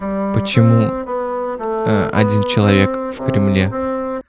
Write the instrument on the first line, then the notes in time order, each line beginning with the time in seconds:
bassoon
0.00 G3
0.53 C4
1.05 B3
1.58 A3
2.12 B3
2.60 C4
3.17 C3
3.70 C4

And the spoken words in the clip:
Почему э, один человек в Кремле